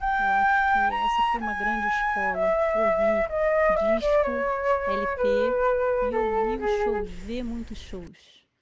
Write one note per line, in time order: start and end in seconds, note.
0.00 0.90 G5
0.90 1.37 A#5
1.40 2.33 G#5
2.33 3.28 E5
3.29 3.75 D#5
3.75 3.99 E5
4.01 4.23 D5
4.23 5.17 C#5
5.17 6.11 B4
6.11 6.58 A4
6.59 7.06 G#4